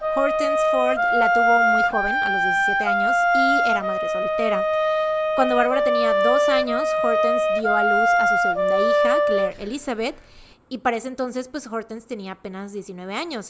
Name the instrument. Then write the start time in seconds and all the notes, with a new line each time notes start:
clarinet
0.00 D#5
0.95 F5
1.91 G5
2.84 F5
3.80 D#5
5.69 D5
6.65 D#5
7.63 F5
8.55 D5